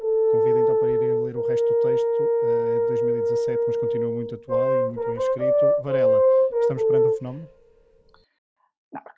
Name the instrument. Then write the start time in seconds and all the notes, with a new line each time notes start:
horn
0.00 A4
1.34 A#4
4.48 C5
4.96 A#4
5.16 C5
5.39 D5
5.87 C5
6.51 A#4
6.76 A4